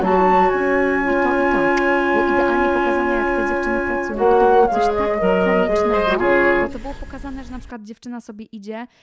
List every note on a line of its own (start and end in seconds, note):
0.00 0.51 F#3
0.00 1.03 F#4
0.00 5.91 C#5
0.00 0.49 A5
0.49 4.18 C#4
0.49 4.15 G#5
1.03 4.14 F4
4.14 4.68 A#3
4.14 4.64 F#4
4.14 4.67 F#5
4.67 5.21 G#3
4.67 5.18 G#4
4.67 4.92 F5
4.93 6.19 D#5
5.18 5.66 F#3
5.18 5.68 A#4
5.66 6.17 G#3
5.66 6.06 G#4
5.91 6.17 C5
6.07 6.17 F#4
6.17 6.70 C#3
6.17 6.67 F4
6.17 6.70 G#4
6.17 6.71 C#5